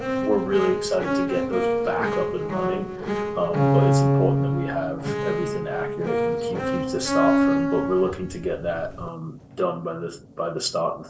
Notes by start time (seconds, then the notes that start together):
0.00 C4
0.51 G#3
1.04 C#4
1.29 C4
1.51 A#3
2.03 G#3
2.50 F#3
3.06 G#3
3.55 C#3
5.05 G#3
6.05 A#3
6.58 C4
7.05 C#4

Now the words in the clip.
we're really excited to get those back up and running. Um, but it's important that we have everything accurate in QQ to start from. But we're looking to get that um, done by the by the start of the